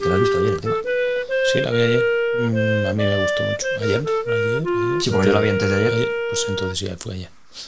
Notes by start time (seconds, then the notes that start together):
0.00 G4
0.63 A4
0.84 B4
1.28 C5
1.68 A#4
2.52 C5
2.97 D5
3.61 C5
3.80 A#4
4.03 A4
4.24 A#4
4.62 F4
5.09 A#4